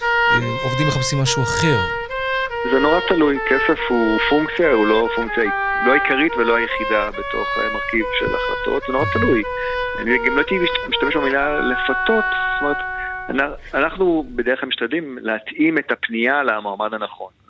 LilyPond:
\new Staff \with { instrumentName = "oboe" } { \time 4/4 \tempo 4 = 143 ais'4 c''2 ais'4~ | ais'4 c''4 ais'2 | a'4 ais'2 c''4 | ais'8 gis'8 g'2 ais'4 |
c''4 cis''2 b'4~ | b'4 cis''4. b'4. | ais'4 b'4 ais'8 b'8 fis'4~ | fis'1 | }